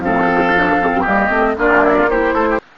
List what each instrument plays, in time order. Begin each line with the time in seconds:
0.00 bassoon F3, clarinet C4, oboe A4, flute F5
0.56 clarinet D4
0.81 clarinet C4
1.01 bassoon G3, clarinet A#3, oboe G4, flute D#5
1.29 bassoon A3, clarinet C4
1.57 bassoon A#3, clarinet D4, oboe F4, flute D5
1.83 oboe E4
1.96 oboe F4
2.09 clarinet E4, oboe G4, flute C5
2.33 bassoon A3, oboe A4
2.50 oboe G4